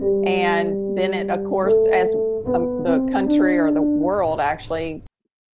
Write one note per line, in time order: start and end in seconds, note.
0.00 1.62 G3
1.64 2.45 A3
2.45 2.86 B3
2.86 3.26 C4
3.26 4.07 D4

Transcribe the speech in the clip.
And then it, of course, as um, the country or the world actually